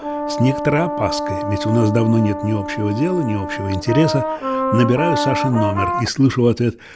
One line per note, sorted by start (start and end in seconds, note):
0.00 3.85 D4
3.85 4.40 D#4
4.40 4.95 C4
4.97 5.52 D4
5.54 5.75 D#4
5.75 6.03 F4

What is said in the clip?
С некоторой опаской, ведь у нас давно нет ни общего дела, ни общего интереса, набираю Сашин номер и слышу в ответ